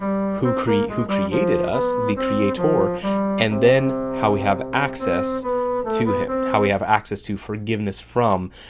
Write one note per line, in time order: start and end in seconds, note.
0.00 0.42 G3
0.43 0.65 C4
0.66 0.88 A#3
0.88 1.07 G#3
1.07 1.29 G3
1.30 1.71 F3
1.71 2.14 B3
2.15 2.57 C4
2.57 3.00 F3
3.01 3.45 G3
3.48 4.99 C3
4.99 5.42 C4
5.42 5.84 B3
5.84 6.04 A3
6.04 6.26 B3
6.26 6.70 C4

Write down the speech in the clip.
who cre- who created us, the Creator, and then how we have access to him, how we have access to forgiveness from